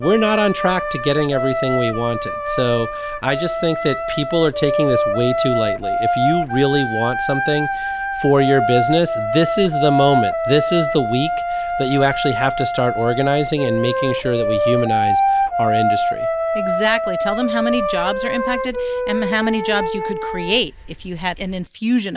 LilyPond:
\new Staff \with { instrumentName = "flute" } { \time 4/4 \tempo 4 = 93 d''2 e''4 d''4~ | d''4 e''2 d''4 | e''4 f''4 g''2~ | g''4 f''4 e''4 f''4 |
e''4 f''2.~ | f''4 c''4 d''4 g''4 | f''4 e''2 d''4 | c''4 b'4 a'2 | }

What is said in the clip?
we're not on track to getting everything we wanted. So I just think that people are taking this way too lightly. If you really want something for your business, this is the moment. This is the week that you actually have to start organizing and making sure that we humanize our industry. Exactly. Tell them how many jobs are impacted and how many jobs you could create if you had an infusion